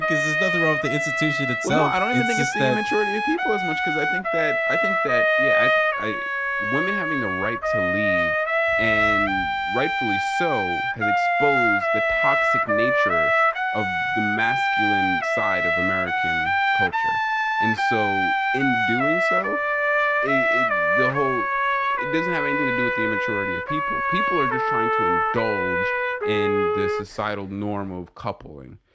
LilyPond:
\new Staff \with { instrumentName = "trumpet" } { \time 4/4 \tempo 4 = 71 dis''4 e''4 fis''4 gis''4 | fis''4 e''4 dis''4 cis''4~ | cis''4 dis''4 e''4 g''4~ | g''4 f''4 e''4 d''8 e''8 |
fis''4 g''4 e''4 fis''8 g''8 | a''4 g''4 fis''8 e''8 d''4 | e''8 d''8 cis''4 b'2 | cis''4 a'4 b'4 gis'4 | }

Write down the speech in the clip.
Because there's nothing wrong with the institution itself. Well, no, I don't even think it's the that- immaturity of people as much because I think that I think that yeah, I, I women having the right to leave and rightfully so has exposed the toxic nature of the masculine side of American culture, and so in doing so, it, it, the whole it doesn't have anything to do with the immaturity of people. People are just trying to indulge in the societal norm of coupling